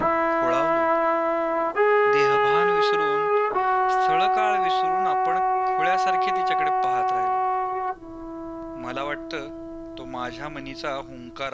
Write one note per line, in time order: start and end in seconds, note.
0.00 1.74 E4
1.74 3.51 G#4
3.53 7.95 F#4
7.95 11.47 E4